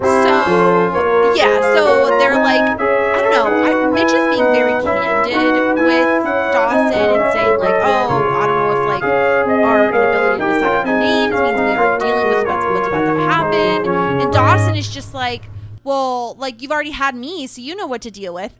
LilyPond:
<<
  \new Staff \with { instrumentName = "trumpet" } { \time 4/4 \tempo 4 = 130 c''2 cis''4 dis''8 f''8 | fis''8 ais''8 gis''4 e''4. fis''8~ | fis''8 gis''4 fis''4 e''4 fis''8~ | fis''8 gis''4 fis''4 gis''8 fis''8 e''8~ |
e''8 dis''4 cis''2 f''8~ | f''8 dis''4 f''4 g''4 gis''8~ | gis''8 f''4. dis''4 cis''4~ | cis''4 c''4 cis''4 dis''4 | }
  \new Staff \with { instrumentName = "horn" } { \time 4/4 g'4 a'4 ais'4 c''4 | cis''4 dis''4 cis''4. b'8~ | b'2. ais'8 b'8~ | b'4. cis''4 dis''4. |
cis''4 c''8 gis'2 cis''8~ | cis''8 dis''4 cis''8 c''8 ais'4 gis'8~ | gis'4. cis''8 ais'2~ | ais'4 gis'2. | }
  \new Staff \with { instrumentName = "trombone" } { \time 4/4 e'4 f'2 gis'4 | fis'8 f'8 dis'4 gis'4 a'8 gis'8 | fis'8 e'4 dis'4 e'4 fis'8~ | fis'8 e'2 dis'8 cis'16 c'16 cis'8 |
e'8 a'8 gis'8 f'2 gis'8~ | gis'2~ gis'8 g'8 f'8 dis'8~ | dis'8 cis'8 dis'8 f'8 fis'4 f'4 | fis'8 f'8 dis'4 cis'2 | }
  \new Staff \with { instrumentName = "tuba" } { \time 4/4 c'4 f4 ais4 gis4 | ais4 c'4 cis'4. dis'8~ | dis'8 e'4 b4 cis'4 dis'8~ | dis'8 e'4 cis'4 c'8 gis8 cis'8 |
a8 fis8 gis8 cis2 cis'8~ | cis'8 c'4 ais4 dis'8 cis'8 c'8~ | c'8 cis'8 c'8 ais4 gis8 ais8 fis8 | dis4 gis8 fis8 f8 cis8 gis,4 | }
>>